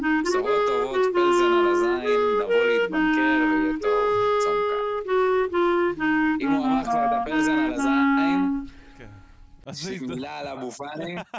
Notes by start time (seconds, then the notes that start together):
0.00 D#4
0.23 F4
0.30 F#4
0.42 G#4
0.90 F#4
1.11 F4
2.01 G#4
2.45 A#4
2.89 D#4
3.80 G#4
5.05 F#4
5.50 F4
5.96 D#4
6.39 C#4
6.59 C4
6.83 A#3
7.27 D#4
7.74 C#4